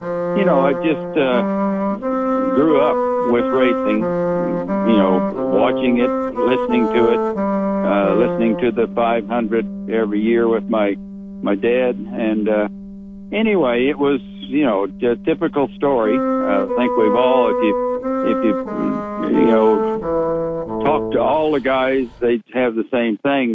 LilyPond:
\new Staff \with { instrumentName = "bassoon" } { \time 4/4 \tempo 4 = 90 f2 g4 c'4 | b4 c'4 f4 g4 | c4 c'8 b8 a4 g4 | f4 g2.~ |
g1~ | g1 | c'4 b2 c'4 | gis4 a4 e4 a,4 | }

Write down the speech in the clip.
you know I just uh, grew up with racing, you know, watching it, listening to it, uh, listening to the 500 every year with my my dad, and uh, anyway, it was you know a typical story. I think we've all, if you if you you know talk to all the guys, they have the same thing.